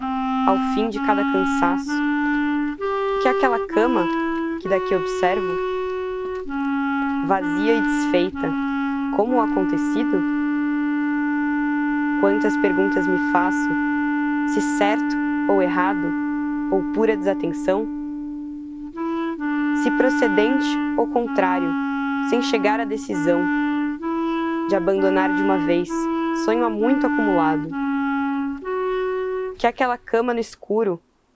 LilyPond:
\new Staff \with { instrumentName = "clarinet" } { \time 4/4 \tempo 4 = 65 c'4 cis'4 d'4 g'4 | e'4 fis'2 cis'4 | d'4 cis'4 d'2~ | d'1~ |
d'1~ | d'8 e'8 d'2 cis'4~ | cis'4 d'4 e'4 d'4 | e'4 d'4 cis'4 fis'4 | }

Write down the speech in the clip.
ao fim de cada cansaço. Que aquela cama que daqui observo, vazia e desfeita, como o acontecido? Quantas perguntas me faço, se certo ou errado, ou pura desatenção? Se procedente ou contrário, sem chegar à decisão de abandonar de uma vez, sonho há muito acumulado. Que aquela cama no escuro,